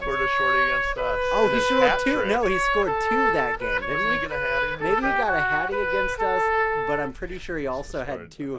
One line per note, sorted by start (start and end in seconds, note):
0.00 0.95 C#5
0.96 2.39 B4
2.42 2.86 C#5
2.86 3.57 A4
3.60 3.80 B4
3.80 4.28 C#5
4.29 4.77 B4
4.80 5.02 A4
5.02 5.25 G4
5.26 5.71 F#4
5.71 6.18 B4
6.18 7.13 A4